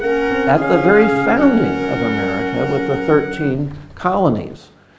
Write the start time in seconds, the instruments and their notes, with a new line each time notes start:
0.00 tuba A#3, clarinet C#4, viola A#4, trumpet F#5
0.29 tuba C4
0.55 tuba C#4, viola G#4, trumpet F5
1.11 tuba C#3
1.36 tuba F#3, viola A#4, trumpet F#5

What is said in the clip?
at the very founding of America with the 13 colonies.